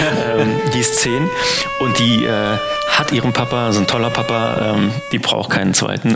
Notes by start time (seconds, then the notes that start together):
0.03 A4
1.05 B4
1.55 C#5
2.06 D5
3.09 C#5